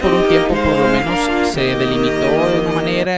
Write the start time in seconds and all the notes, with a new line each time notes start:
0.00 C4 D#4 G4 D#5
0.25 A#3
0.50 G#3 C5 F5
1.03 A#3 D4 A#4
1.27 F4
1.53 D#3 A#3 G4 D#5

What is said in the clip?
por un tiempo, por lo menos se delimitó de una manera